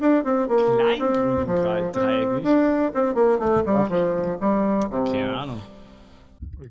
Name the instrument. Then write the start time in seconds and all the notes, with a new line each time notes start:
bassoon
0.00 D4
0.24 C4
0.48 A#3
0.98 C4
1.46 F3
1.93 C4
2.43 D4
2.94 C4
3.14 A#3
3.38 A3
3.65 G3
3.88 F3
4.40 G3
4.90 C3